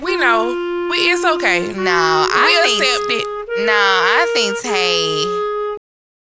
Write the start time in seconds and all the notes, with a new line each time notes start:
0.04 F4
1.75 F#4
2.29 G#4
3.47 A#4
4.64 G#4